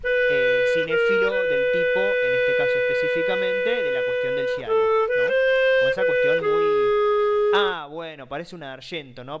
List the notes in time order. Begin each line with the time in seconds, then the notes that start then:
0.03 B4
0.88 A#4
1.30 B4
4.66 A4
5.08 B4
5.29 C5
5.97 B4
6.41 G#4